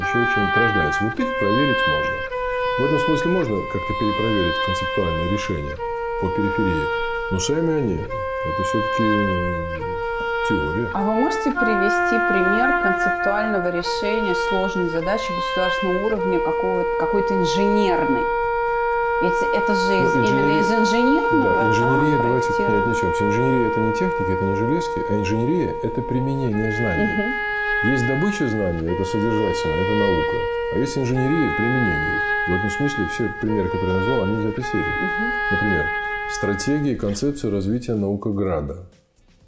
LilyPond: \new Staff \with { instrumentName = "oboe" } { \time 4/4 \tempo 4 = 52 g'4 c''4 b'4 c''4~ | c''4 ais'2 c''4~ | c''8 ais'4 a'8 f'2 | ais'4 c''4 ais'2~ |
ais'1~ | ais'2. gis'4~ | gis'4 ais'2 gis'4~ | gis'4 ais'4 gis'2 | }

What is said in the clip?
еще чего-нибудь рождается. Вот их проверить можно. В этом смысле можно как-то перепроверить концептуальные решения по периферии. Но сами они, это все-таки теория. А вы можете привести пример концептуального решения сложной задачи государственного уровня какого-то, какой-то инженерной? Ведь это же из- Ну, именно из инженерного, Да, инженерия, да, давайте не отнесемся. Инженерия– это не техника, это не железки, а инженерия– это применение знаний. Есть добыча знаний, это содержательно, это наука. А есть инженерия, применение их. В этом смысле все примеры, которые я назвал, они из этой серии. Например, стратегия и концепция развития наукограда.